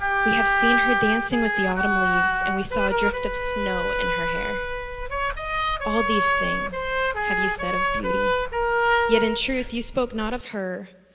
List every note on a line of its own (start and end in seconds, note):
0.00 1.31 G4
1.31 1.75 G#4
1.75 2.65 F#4
2.70 2.90 B4
2.90 3.12 A#4
3.12 5.09 B4
5.09 5.32 C#5
5.36 5.79 D#5
5.79 6.69 C#5
6.72 7.14 C5
7.14 7.58 G#4
7.58 8.02 C#5
8.03 8.47 B4
8.52 9.41 A#4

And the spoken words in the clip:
We have seen her dancing with the autumn leaves, and we saw a drift of snow in her hair. All these things have you said of beauty. Yet in truth, you spoke not of her,